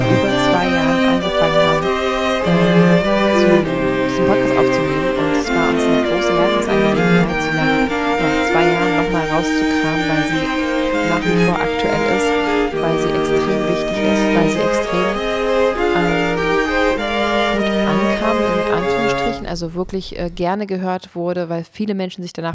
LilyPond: <<
  \new Staff \with { instrumentName = "violin" } { \time 4/4 \tempo 4 = 99 g''2 d''4 dis''4 | d''2 c''2~ | c''4 f''8 dis''8 d''4 dis''8 f''8 | g''4 f''2 g''4~ |
g''2 f''8 g''16 gis''16 f''4~ | f''4 dis''2.~ | dis''2 f''4 g''4 | f''4 dis''2 f''4 | }
  \new Staff \with { instrumentName = "violin" } { \time 4/4 c''8 d''8 dis''4 d''4 c''4~ | c''4 b'4 g'2~ | g'4 f'2 g'8 gis'8 | ais'1~ |
ais'4 c''4. gis'8 ais'4~ | ais'8 gis'8 g'2 ais'4 | c''8 cis''8 dis''8 c''8 f'8 ais'4 c''8 | d''4 dis''8 cis''8 c''4 cis''4 | }
  \new Staff \with { instrumentName = "viola" } { \time 4/4 dis'8 d'8 c'4 g'2 | gis'4 g'8 f'8 dis'2~ | dis'8 d'8 c'4 ais2~ | ais8 c'8 d'8 dis'8 f'8 d'8 dis'4~ |
dis'1 | d'4 ais2 dis'4 | gis'2. g'8 gis'8 | ais'2 gis'2 | }
  \new Staff \with { instrumentName = "cello" } { \time 4/4 c4 c'4 b4 c'4 | f4 g4 c2 | c'8 ais8 a4 ais8 gis8 g8 f8 | dis4 ais8 c'8 d'8 ais8 dis'4~ |
dis'8 d'8 c'8 ais8 gis8 f8 ais8 gis8 | ais4 dis2 g4 | gis8 ais8 c'4 d'4 dis'4 | gis4 g4 gis4 cis4 | }
>>